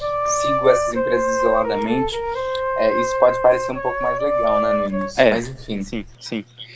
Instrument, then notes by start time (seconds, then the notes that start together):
flute
0.00 D5
0.94 C5
1.64 A#4
1.87 A4
2.12 A#4
2.34 C5
3.74 C#5
4.19 D5
4.91 C#5